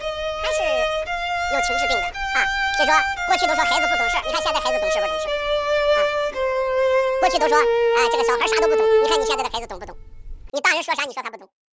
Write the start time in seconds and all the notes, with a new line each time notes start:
0.00 D#5
1.06 F5
2.13 G5
3.16 F5
4.22 D#5
5.27 D5
6.33 C5
7.37 A#4
8.42 A4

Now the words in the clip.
还是有情志病的啊？所以说，过去都说孩子不懂事你看现在孩子懂事不懂事？啊，过去都说啊，这个小孩啥都不懂，你看你现在的孩子懂不懂？你大人说啥，你说他不懂？